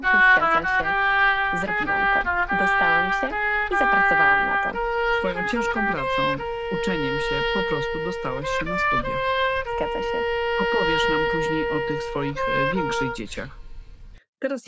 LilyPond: \new Staff \with { instrumentName = "oboe" } { \time 4/4 \tempo 4 = 146 fis'4 e'8 fis'8 g'2 | gis'8 g'4 f'8 g'2 | gis'4 g'2~ g'8 ais'8~ | ais'4 gis'8 ais'8 g'8 c''4 ais'8~ |
ais'1~ | ais'8 c''8 d''4 c''4. ais'8~ | ais'1~ | ais'2 c''4 ais'4 | }